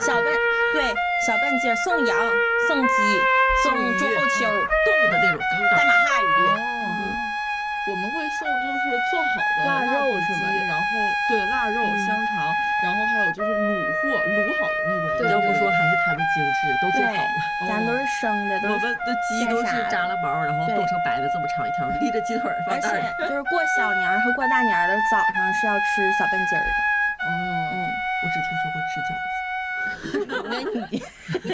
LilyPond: \new Staff \with { instrumentName = "trumpet" } { \time 4/4 \tempo 4 = 64 ais'4 f''4 ais'4 c''4 | cis''4 dis''8 f''16 fis''16 f''8 cis''8 gis''4~ | gis''4 fis''4 gis''2~ | gis''2~ gis''16 dis''4.~ dis''16~ |
dis''16 f''4 g''4 gis''4.~ gis''16~ | gis''16 f''2.~ f''8.~ | f''4 fis''4 a''4 gis''4~ | gis''4 fis''2. | }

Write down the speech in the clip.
小笨对小笨鸡儿送羊、送鸡、送鱼送猪后丘、冻的那种嘎嘎大马哈鱼。哦，我们会送就是做好的腊肉是吧然后对腊肉、香肠，然后还有就是卤货卤好的那种。对要不说还是他们精致，都做好了。，咱都是生的，我都是。们的鸡都是扎了毛，然后对冻成白的这么长一条，立着鸡腿儿 而。且就是过小年儿和过大年儿的早上是要吃小笨鸡儿的。嗯，嗯，我只听说过吃饺子，那你